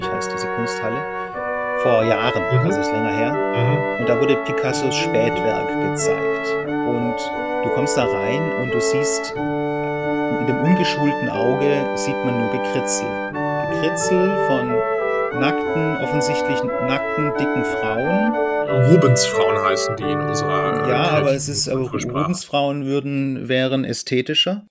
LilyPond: <<
  \new Staff \with { instrumentName = "trumpet" } { \time 4/4 \tempo 4 = 90 cis''2 d''4 e''4 | fis''4 e''2 fis''4~ | fis''4 e''4 fis''2 | e''2 fis''2 |
a''4 g''2. | a''2 e''4 fis''4~ | fis''4 e''4 fis''4 g''8 fis''8 | e''2 d''2 | }
  \new Staff \with { instrumentName = "horn" } { \time 4/4 ais'2 b'4 a'4~ | a'4 b'4 a'2~ | a'2. b'4~ | b'4 a'2.~ |
a'4 b'2. | d''2 cis''8 b'8 a'4 | b'4. a'4. d''4~ | d''4 cis''4 a'2 | }
  \new Staff \with { instrumentName = "trombone" } { \time 4/4 fis'2. e'4 | d'2 cis'4 d'4~ | d'4 cis'4 d'2~ | d'4 cis'4 d'2~ |
d'1 | fis'8 g'8 a'4. g'8 fis'8 e'8 | d'4 e'2 d'4 | b'4 a'8 g'8 fis'2 | }
  \new Staff \with { instrumentName = "tuba" } { \time 4/4 fis2 b4 cis'4 | d'4 g4 a4 d8 e8 | fis8 d8 a4 d'8 cis'8 b8 a8 | g4 a4 d4 d'4 |
fis4 g2. | d8 e8 fis8 g8 a4 d'8 cis'8 | b4 cis'4 d'8 cis'8 b8 a8 | g4 a4 d2 | }
>>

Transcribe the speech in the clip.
ich, heißt diese Kunsthalle, vor Jahren, Mhm, also ist länger her. mhm. Und da wurde Picassos Spätwerk gezeigt. Und du kommst da rein und du siehst, äh, in dem ungeschulten Auge sieht man nur Gekritzel. Gekritzel von nackten, offensichtlich nackten, dicken Frauen, Rubensfrauen heißen die in unserer, äh, ja, aber es ist, aber. Rubensfrauen würden, wären ästhetischer.